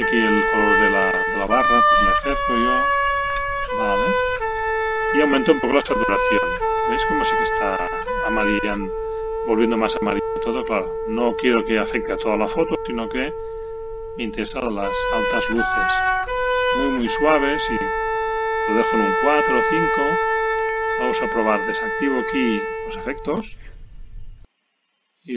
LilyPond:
\new Staff \with { instrumentName = "oboe" } { \time 4/4 \tempo 4 = 82 a'2 d''4 cis''4~ | cis''4 b'4 a'2 | b'4 a'2 b'4 | a'1~ |
a'1~ | a'16 b'4 fis'4 b'4 a'8.~ | a'1~ | a'1 | }